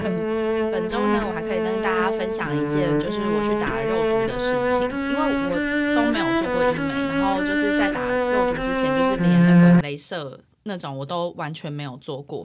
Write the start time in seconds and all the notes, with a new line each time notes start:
0.00 A3
0.90 G#3
1.23 A3
2.44 D3
3.05 G#3
3.69 A3
4.29 B3
4.90 C#4
5.52 D4
6.13 E4
6.44 B3
6.76 C#4
7.36 D4
7.94 B3
8.56 C4
9.18 F3